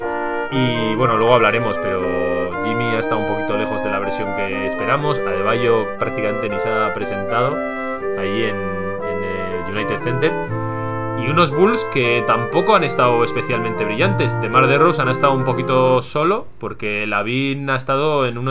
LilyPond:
<<
  \new Staff \with { instrumentName = "trumpet" } { \time 4/4 \tempo 4 = 120 ais'4. c''8 d''2 | dis''4 f''4 g''4 gis''4 | g''8 f''8 dis''4 d''2 | e''4 f''4 g''8 f''8 e''4 |
d''2 e''4 c''8 d''8 | b'4 a'2 c''4 | d''4 dis''8 f''8 c''2 | ais'2 c''8. ais'16 gis'4 | }
  \new Staff \with { instrumentName = "horn" } { \time 4/4 f'4 g'8 a'8 ais'4 d''4 | c''4 ais'2 c''4 | d''4 g'8 a'8 b'2 | c''2 d''4. c''8 |
b'2. a'8 b'8 | gis'4 e'2 a'4 | ais'2. a'4 | f'2 g'4 f'4 | }
  \new Staff \with { instrumentName = "trombone" } { \time 4/4 d'4 dis'4 f'4 g'8 gis'8 | g'4 f'4 dis'2 | d'4 dis'8 f'8 g'2~ | g'4 a'4 g'2~ |
g'2 e'4. f'8 | e'8 d'8 c'2 e'4 | f'4 g'2 f'8 dis'8 | d'4 ais4 c'2 | }
  \new Staff \with { instrumentName = "tuba" } { \time 4/4 ais4 dis4 ais4 b4 | c'4 d'4 dis'4 c'4 | b4 c'4 g2 | c'8 b8 a4 b4 c'4 |
g2 gis4 a8 d8 | e4 a,2 a4 | gis4 g8 f8 dis4 f4 | ais,4 d4 e4 f4 | }
>>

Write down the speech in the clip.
Y bueno, luego hablaremos, pero Jimmy ha estado un poquito lejos de la versión que esperamos. Adebayo prácticamente ni se ha presentado allí en, el United Center. Y unos Bulls que tampoco han estado especialmente brillantes. De Mar de Rose han estado un poquito solo, porque Lavin ha estado en uno